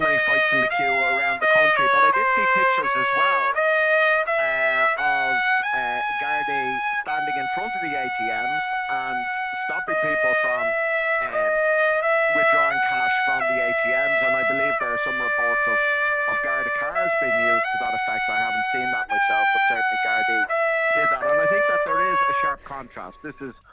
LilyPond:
\new Staff \with { instrumentName = "trumpet" } { \time 4/4 \tempo 4 = 85 dis''4 f''4 dis''8 cis''8 c''4 | cis''4 dis''4 e''4 fis''4 | gis''2 fis''2~ | fis''2 dis''4 e''4 |
dis''4 e''4 fis''4 e''4~ | e''4 d''2. | e''4 fis''2 g''4 | fis''4 e''4 d''4 cis''4 | }